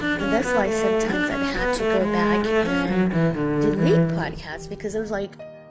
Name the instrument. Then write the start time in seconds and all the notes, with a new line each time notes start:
cello
0.00 D4
0.19 C#4
0.43 B3
0.65 A3
1.11 D4
1.31 C#4
1.58 B3
1.79 A3
2.01 G#3
2.45 A3
2.65 C#4
2.88 F#3
3.12 E3
3.34 D3
3.77 E3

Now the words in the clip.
And that's why sometimes I've had to go back and delete podcasts because I was like,